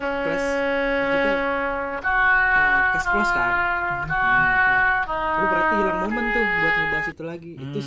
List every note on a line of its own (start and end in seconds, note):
0.00 2.01 C#4
2.03 3.04 F#4
3.04 4.05 F4
4.09 5.06 F#4
5.06 6.07 D#4
6.10 7.12 G#4